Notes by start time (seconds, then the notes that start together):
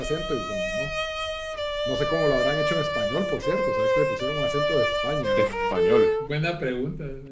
0.00 D#5
1.57 D5
3.41 C5
4.19 D5
5.23 C5
5.51 A#4
5.75 A4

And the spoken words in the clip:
acento y cuando no. No sé cómo lo habrán hecho en español, por cierto. ¿Será que le pusieron un acento de España? Español. Buena pregunta.